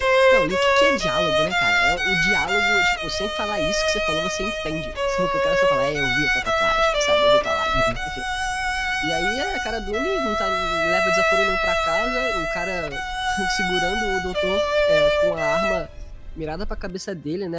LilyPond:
\new Staff \with { instrumentName = "violin" } { \time 4/4 \tempo 4 = 121 c''4 cis''4 dis''4 f''4 | fis''4 f''4 dis''2~ | dis''2 cis''2 | fis''4 e''4 d''4 e''4 |
fis''1 | e''1~ | e''2 fis''2~ | fis''4 d''2 e''4 | }